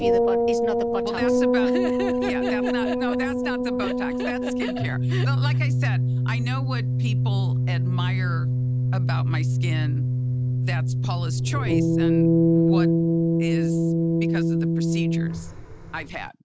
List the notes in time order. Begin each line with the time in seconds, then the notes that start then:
0.00 A#3
1.19 B3
4.79 B2
11.67 E3